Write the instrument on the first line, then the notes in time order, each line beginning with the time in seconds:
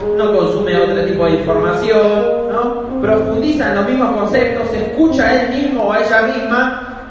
tuba
0.00 G#3
0.71 G3
1.46 G#3
2.17 A#3
2.89 C4
3.60 C#4
4.31 A#3
5.09 C4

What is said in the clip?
no consume otro tipo de información, ¿no? profundiza en los mismos conceptos, se escucha a él mismo o a ella misma.